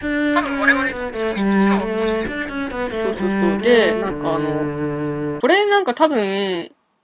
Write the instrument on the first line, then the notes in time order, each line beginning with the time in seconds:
cello
0.01 D4
0.43 C#4
0.91 B3
1.13 A3
1.35 G3
1.80 A3
2.27 D4
2.48 C#4
2.70 B3
2.90 A3
3.18 G3
3.60 A3
4.09 D3